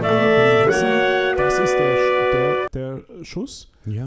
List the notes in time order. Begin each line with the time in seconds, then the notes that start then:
0.00 A3 A4 D5 E5
0.68 A#3 F#4 C#5 F#5
1.34 B3 B4 D5